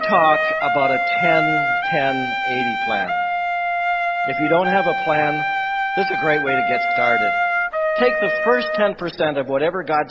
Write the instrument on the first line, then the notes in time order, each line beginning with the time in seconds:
trumpet
0.00 D#5
0.60 F5
1.82 G5
3.07 F5
4.63 G5
6.46 F5
7.72 D#5